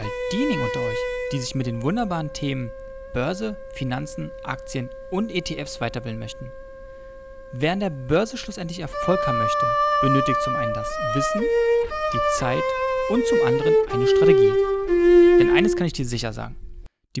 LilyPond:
\new Staff \with { instrumentName = "viola" } { \time 4/4 \tempo 4 = 121 b'2. c''4~ | c''1~ | c''1~ | c''1~ |
c''2 d''2~ | d''2 dis''4 ais'4 | dis''8 d''8 c''4. ais'4 a'8 | g'2 f'2 | }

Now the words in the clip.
all diejenigen unter euch, die sich mit den wunderbaren Themen Börse, Finanzen, Aktien und ETFs weiterbilden möchten. Wer an der Börse schlussendlich Erfolg haben möchte, benötigt zum einen das Wissen, die Zeit und zum anderen eine Strategie. Denn eines kann ich dir sicher sagen, die